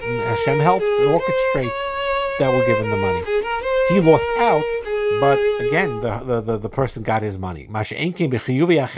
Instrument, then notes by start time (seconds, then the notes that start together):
violin
0.00 A#4
0.79 G#4
1.19 C5
1.62 C#5
2.42 C5
2.82 A#4
3.25 G#4
3.42 A#4
3.62 C5
4.01 A#4
4.84 G#4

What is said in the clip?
Hashem helps and orchestrates that will give him the money. He lost out, but again, the, the, the, the person got his money.